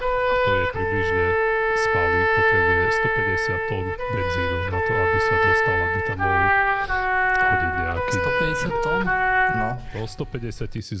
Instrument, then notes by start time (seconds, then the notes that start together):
oboe
0.00 B4
0.74 A4
3.98 B4
4.71 A4
6.18 G4
6.87 F#4
7.95 B4
8.69 A#4
9.04 F#4